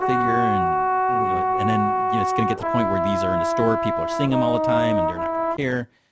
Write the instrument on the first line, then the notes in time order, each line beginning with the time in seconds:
trombone
0.00 F#4
2.61 E4
4.30 D#4
5.15 E4